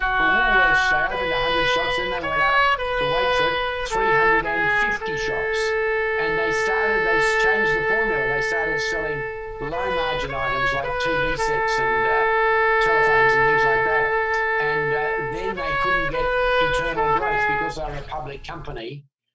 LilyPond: \new Staff \with { instrumentName = "oboe" } { \time 4/4 \tempo 4 = 108 fis'2 b'2 | cis''4 b'2 a'4 | gis'4 a'2.~ | a'1~ |
a'4. b'4 cis''4 b'8~ | b'8 a'2.~ a'8~ | a'1 | cis''4 b'4. a'8 gis'4 | }